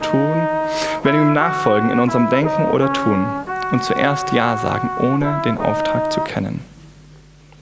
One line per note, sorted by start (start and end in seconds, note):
0.00 1.03 D#4
1.03 1.38 E4
1.39 2.07 F#4
2.07 2.42 E4
2.44 2.78 D#4
2.78 3.47 C#4
3.47 5.21 F#4
5.23 5.58 E4
5.59 6.29 D#4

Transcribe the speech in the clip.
Tun, wenn wir ihm nachfolgen in unserem Denken oder Tun und zuerst Ja sagen, ohne den Auftrag zu kennen.